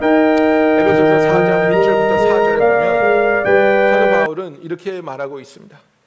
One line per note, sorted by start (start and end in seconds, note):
0.00 0.86 D#4
0.00 3.43 A#4
0.00 2.58 D#5
0.00 1.71 G5
0.88 1.30 D#3
1.30 1.72 F3
1.71 2.16 G3
1.71 2.57 A#5
2.17 2.59 G#3
2.58 2.99 A#3
2.58 4.26 D5
2.58 3.44 F5
2.99 3.42 G#3
3.44 4.26 G3
3.44 4.26 B4
3.44 4.26 G5